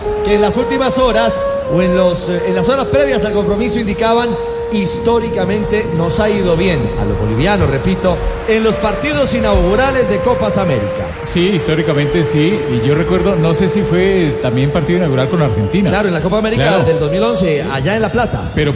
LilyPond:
\new Staff \with { instrumentName = "horn" } { \time 4/4 \tempo 4 = 109 gis'4 ais'8 c''8 cis''4 c''4 | ais'4 gis'2 ais'4~ | ais'1~ | ais'2.~ ais'8. d''16~ |
d''8. c''2.~ c''16~ | c''16 ais'8 a'2.~ a'16~ | a'1~ | a'2 b'4 cis''4 | }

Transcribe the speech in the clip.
que en las últimas horas o en, los, eh, en las horas previas al compromiso indicaban históricamente nos ha ido bien a los bolivianos, repito, en los partidos inaugurales de Copas América. Sí, históricamente sí. Y yo recuerdo, no sé si fue también partido inaugural con Argentina. Claro, en la Copa América Claro. del 2011, allá en La Plata. Pero